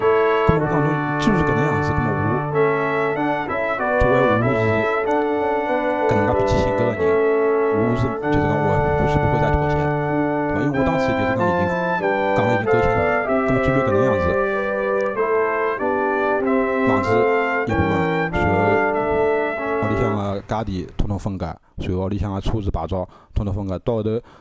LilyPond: <<
  \new Staff \with { instrumentName = "trumpet" } { \time 4/4 \tempo 4 = 95 cis''4 d''2. | e''4 fis''8 e''8 d''4 e''4 | fis''2 e''2~ | e''4 fis''2.~ |
fis''4 g''4 a''4 g''4 | f''4 e''4 d''2 | c''4 d''4 e''4 f''4 | g''4 f''4 e''2 | }
  \new Staff \with { instrumentName = "horn" } { \time 4/4 a'1~ | a'2 b'4 a'4~ | a'4 b'2 a'4~ | a'1~ |
a'4 c''2 b'4 | c''8 d''8 e''8 c''4. b'4 | a'4 g'2 a'4 | ais'4 a'2~ a'8 g'8 | }
  \new Staff \with { instrumentName = "trombone" } { \time 4/4 e'4 fis'2. | cis'4 d'8 e'8 fis'4 e'4 | d'2. cis'4~ | cis'4 d'2.~ |
d'4 e'4 f'8 e'8 d'4 | a'4 g'2. | e'4 d'4 c'2 | cis'4 d'2 cis'4 | }
  \new Staff \with { instrumentName = "tuba" } { \time 4/4 a4 d2. | a4 d'8 cis'8 b4 cis'4 | d'8 cis'8 b8 a8 g4 a4~ | a4 d2. |
d'4 c'4 f4 g4 | a8 b8 c'4 g2 | a4 b4 c'4 a4 | e4 f8 g8 a2 | }
>>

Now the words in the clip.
葛末我讲侬既然是搿能样子，葛末我作为我是搿能介脾气性格个人，我是就是讲我是不会再妥协了，对伐？因为我当时就是讲已经讲了已经够清爽了。葛末既然搿能样子，房子一部分，随后屋里向个家电统统分割，随后屋里向个车子牌照统统分割，到后头